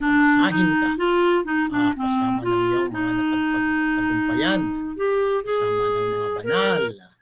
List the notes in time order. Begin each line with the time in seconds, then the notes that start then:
0.00 D4
0.49 D#4
0.97 F4
1.45 D#4
1.70 D4
1.96 C4
2.41 F4
2.91 D#4
4.96 G4
5.43 G#4
6.43 A#4